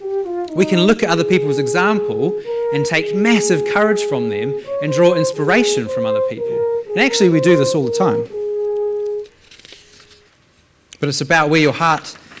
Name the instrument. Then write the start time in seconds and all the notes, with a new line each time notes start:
horn
0.00 G4
0.24 F4
0.47 D#4
1.00 G#4
2.44 A#4
2.93 G#4
4.64 C#5
4.87 C5
5.33 G#4
5.85 C5
6.36 A#4
6.85 G#4
7.07 A#4
7.30 C5
7.80 A#4
8.30 G#4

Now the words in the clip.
we can look at other people's example and take massive courage from them and draw inspiration from other people. And actually, we do this all the time but it's about where your heart